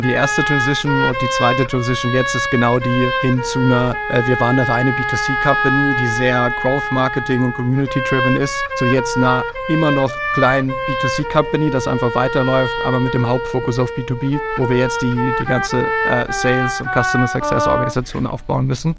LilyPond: \new Staff \with { instrumentName = "oboe" } { \time 4/4 \tempo 4 = 107 gis'4. ais'8 c''4 cis''4~ | cis''4 c''4 ais'4 gis'4~ | gis'1~ | gis'2 c''4 cis''8 c''8 |
ais'4 c''4 d''4 c''4 | ais'1~ | ais'4. a'8 ais'4 a'8 g'8 | a'4 g'4 fis'4 d'4 | }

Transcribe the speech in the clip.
die erste Transition und die zweite Transition jetzt ist genau die hin zu einer, äh, wir waren eine reine B2C-Company, die sehr Growth-Marketing und Community-driven ist, zu jetzt einer immer noch kleinen B2C-Company, das einfach weiterläuft, aber mit dem Hauptfokus auf B2B, wo wir jetzt die, die ganze äh, Sales- und Customer Success-Organisation aufbauen müssen.